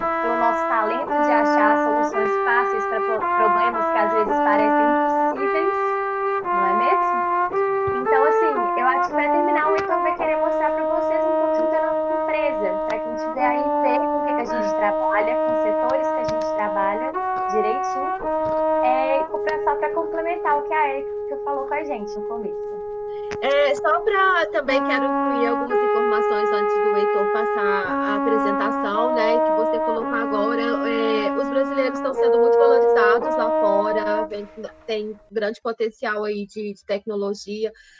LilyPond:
\new Staff \with { instrumentName = "trombone" } { \time 4/4 \tempo 4 = 56 e'4 d'4 g'4 f'8 e'8 | d'4 g'4 f'4 g'8 a'8 | f'8 d'8 g'16 f'16 dis'2~ dis'8~ | dis'8 d'4 dis'2~ dis'8 |
fis'4 dis'4 gis'2~ | gis'2. cis'4 | gis'2 cis'4 dis'4 | cis'2 ais4 dis'4 | }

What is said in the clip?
pelo nosso talento de achar soluções fáceis para problemas que às vezes parecem impossíveis, não é mesmo? Então, assim, eu acho que para terminar, o Heitor vai querer mostrar para vocês um pouquinho da nossa empresa, para quem tiver aí ver com o que, que a gente trabalha, com setores que a gente trabalha direitinho, é, só para complementar o que a Erika falou com a gente no começo. É, só para também quero incluir algumas informações antes do Heitor passar a apresentação, né? Que você colocou agora. É, os brasileiros estão sendo muito valorizados lá fora, vem, tem grande potencial aí de, de tecnologia